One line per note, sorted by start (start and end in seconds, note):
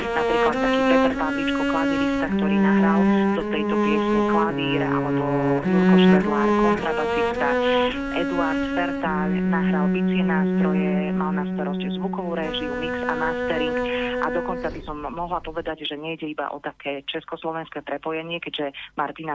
0.00 0.53 A#3
0.53 1.10 C4
1.13 2.26 C#4
2.28 3.39 G3
3.39 4.49 G#3
4.49 5.62 C#3
5.64 6.21 F#3
6.21 6.78 G#3
6.78 7.34 A#3
7.34 7.91 B3
7.91 9.04 C#4
9.04 12.43 F#3
12.43 14.69 B3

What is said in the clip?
napríklad taký Peter Pavličko, klavirista, ktorý nahral do tejto piesne klavír, alebo Jurko Švedlár, kontrabasista, Eduard Fertáľ, nahral hral bicie nástroje, mal na starosť zvukovú réžiu, mix a mastering a dokonca by som mohla povedať, že nejde iba o také československé prepojenie, keďže Martina